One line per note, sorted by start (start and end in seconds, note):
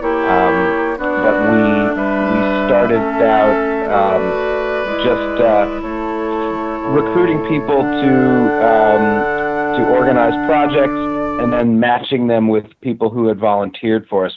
0.00 0.97 A#3
0.00 0.97 E4
0.00 0.98 G4
0.00 0.98 C#5
0.97 1.45 B3
0.97 2.90 D4
0.97 1.95 F#4
0.97 1.94 D5
1.45 1.94 A3
1.94 2.92 G3
1.94 2.93 B4
1.94 3.88 E5
2.90 4.84 A3
2.90 3.87 C#4
2.90 3.89 A4
3.88 4.85 F#4
3.88 5.82 B4
3.88 5.81 D5
4.84 5.81 G#3
4.84 7.75 E4
5.81 6.79 A3
5.81 11.62 A4
5.81 7.74 C#5
6.80 7.74 A2
7.74 11.61 D3
7.74 11.62 D4
7.74 10.64 F#5
10.64 11.60 D5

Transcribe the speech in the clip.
Um, but we we started out um, just uh, recruiting people to um, to organize projects and then matching them with people who had volunteered for us.